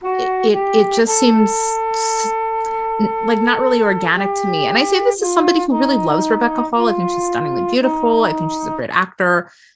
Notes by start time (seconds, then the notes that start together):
0.01 F#4
0.50 G4
1.05 A4
4.12 G4
5.16 F4
5.68 D#4
6.73 F4
7.78 D#4